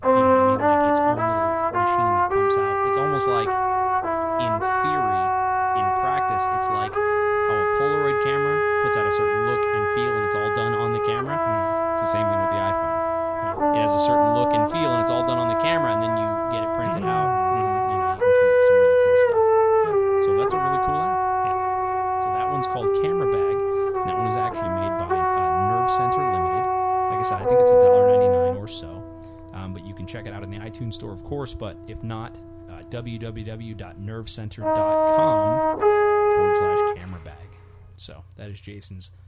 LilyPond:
\new Staff \with { instrumentName = "trombone" } { \time 4/4 \tempo 4 = 52 c'8 d'8 e'8 f'8 g'4 fis'8 e'8 | fis'2 gis'2~ | gis'4.~ gis'16 e'2 d'16~ | d'8. e'2 fis'4 b'16~ |
b'8. a'8 g'8 fis'2 g'16~ | g'8. fis'8 e'8 fis'2 b16~ | b8. e'2.~ e'16~ | e'2 dis'4 gis'4 | }